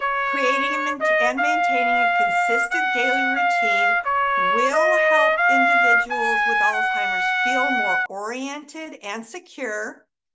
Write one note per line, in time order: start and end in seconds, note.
0.00 0.98 C#5
1.00 1.33 D#5
1.37 2.70 F5
2.70 3.35 F#5
3.35 4.03 F5
4.04 4.71 C#5
4.72 5.37 D#5
5.37 6.04 F5
6.09 6.73 G#5
6.73 8.06 F#5